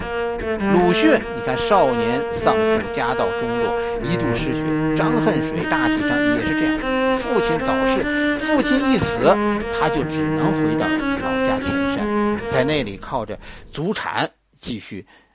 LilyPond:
\new Staff \with { instrumentName = "cello" } { \time 4/4 \tempo 4 = 150 ais4 a8 g8 a4 ais4~ | ais2 a4 ais4~ | ais2 ais,4 dis4~ | dis2 dis'4 d'4 |
dis'4 c'4 ais4 c'4 | d'4 dis'8 d'8 c'8 ais8 gis4 | ais4 dis2 dis'8 cis'8 | c'4 cis'4 gis4 ais4 | }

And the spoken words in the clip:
鲁迅，你看少年丧父，家道中落，一度失学。张恨水大体上也是这样，父亲早逝，父亲一死。他就只能回到老家前山，在那里靠着祖产继续